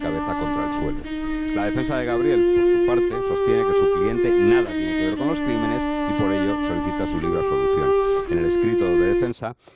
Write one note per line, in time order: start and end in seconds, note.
0.00 1.03 D4
1.04 2.07 D#4
2.07 3.11 F4
3.11 4.14 G4
4.14 4.66 F4
4.67 5.16 D#4
5.16 7.22 D4
7.22 8.25 G4
8.28 9.31 F4